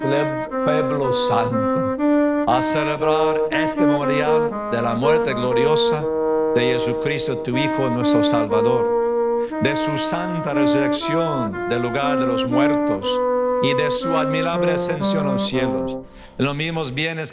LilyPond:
\new Staff \with { instrumentName = "bassoon" } { \time 4/4 \tempo 4 = 120 dis'4 c'4 b4 c'4 | d'4 dis'4 dis4 dis'8 d'8 | c'8 ais8 gis4 ais8 gis8 ais4 | dis2. dis'4 |
d'4 ais2 dis'4~ | dis'4 d'4 e'4 f'4 | c'4 d'4 b2 | c'4 f4 g4 c4 | }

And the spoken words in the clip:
pueblo santo, a celebrar este memorial de la muerte gloriosa de Jesucristo, tu Hijo, nuestro Salvador, de su santa resurrección del lugar de los muertos y de su admirable ascensión a los cielos, de los mismos bienes